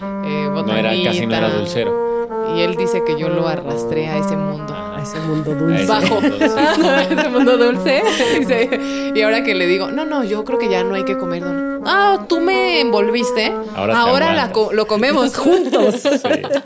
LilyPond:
\new Staff \with { instrumentName = "bassoon" } { \time 4/4 \tempo 4 = 132 g2. f4 | ais4 a4 ais4 f4 | ais,4 g4 gis2 | cis'2 a8 gis8 fis4 |
cis'4 fis8 gis8 ais8 fis8 cis'4~ | cis'2. ais4 | c'4 cis'4 gis4 cis'8 b8 | ais4 b8 a8 gis4 fis4 | }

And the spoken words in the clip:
Eh, No era casi no era dulcero. Y él dice que yo lo arrastré a ese mundo. Ajá. A ese mundo dulce. ese Bajo. mundo, sí. ese mundo dulce. Y ahora que le digo, no, no, yo creo que ya no hay que comer dona. Ah, tú me envolviste. Ahora la lo comemos juntos.